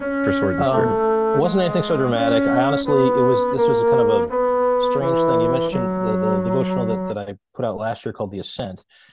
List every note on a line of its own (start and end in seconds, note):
0.00 0.70 C#4
0.71 1.42 A3
1.42 2.13 G#3
2.13 2.84 C#4
2.85 3.56 B3
3.56 4.27 A#3
4.29 5.00 B3
5.00 5.71 E3
5.71 7.14 F#3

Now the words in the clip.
for Sword and Spirit? Um, wasn't anything so dramatic. I honestly, it was this was a kind of a strange thing. You mentioned the the devotional that that I put out last year called The Ascent.